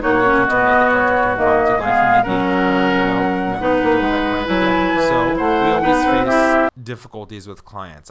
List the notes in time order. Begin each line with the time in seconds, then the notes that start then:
0.00 A#3 D#4 F#4 C#5
0.24 C#4
0.47 B3 D#5
0.92 C#5
1.36 D#3 A#3 D#5
1.79 G#3 B3 G#4 F5
2.23 F#3 C#4 A#4 F#5
3.58 B3 D#4 B4
3.83 A#3
4.01 G#3
4.44 F#3 E4 G#5
4.93 E3
5.37 A3 C5 F#5
5.80 B3 D#4 B4
6.05 C4
6.25 E4 G4 E5